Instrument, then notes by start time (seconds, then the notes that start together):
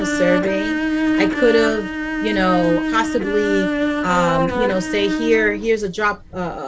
cello
0.00 D4
0.46 D#4
1.33 D4
1.72 D#4
3.22 D4
4.06 C4
4.49 B3
4.71 D#4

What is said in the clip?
a survey. I could have you know possibly um, you know, say here, here's a drop uh,